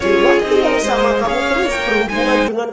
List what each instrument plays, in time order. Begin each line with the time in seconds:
0.00 cello C#4, viola F4, violin G#4 C#5
0.39 cello C4, viola D#4, violin D#5
0.63 violin A#4
0.82 cello G#3, viola G#4, violin C5
1.23 cello C#4, violin C#5 F5
1.65 cello A#3, viola A#4, violin G5
2.08 cello G#3, viola D#4, violin C5 G#5